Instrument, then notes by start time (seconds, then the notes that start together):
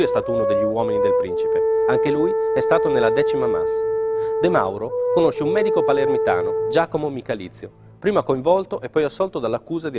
horn
0.00 B4
0.22 C#5
0.77 B4
1.27 A4
4.88 B4
5.34 A4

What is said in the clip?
è stato uno degli uomini del principe. Anche lui è stato nella decima mass. De Mauro conosce un medico palermitano, Giacomo Michalizio, prima coinvolto e poi assolto dall'accusa di